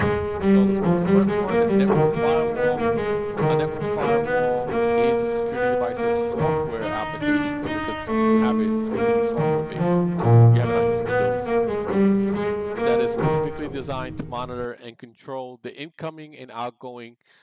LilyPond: \new Staff \with { instrumentName = "double bass" } { \time 4/4 \tempo 4 = 141 gis4 g4 f8 g8 gis8 ais8 | g8 dis8 ais4 b8 ais8 gis4 | dis4 gis8 ais8 b4 ais4~ | ais4 b4 ais4 dis4 |
dis'4 d'4 dis'4 a4~ | a4 ais4 dis4 f4 | ais,4 ais4 b4 ais8 gis8 | g4 gis4 ais4 dis4 | }